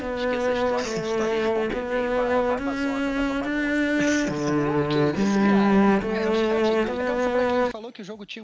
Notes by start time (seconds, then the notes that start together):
0.00 B3
0.84 A3
1.72 B3
2.58 C#4
3.44 D4
4.28 D3
5.15 G3
6.02 A3
6.86 B3